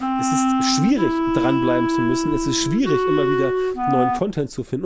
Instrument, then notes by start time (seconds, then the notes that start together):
clarinet
0.00 C4
0.95 E4
2.83 F#4
3.74 B3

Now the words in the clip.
Es ist schwierig, dranbleiben zu müssen. Es ist schwierig, immer wieder neuen Content zu finden.